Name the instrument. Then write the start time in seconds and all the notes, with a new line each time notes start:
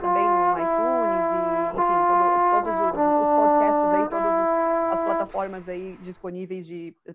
trombone
0.00 F4
0.56 E4
1.76 F4
2.64 E4
2.95 D4
4.10 E4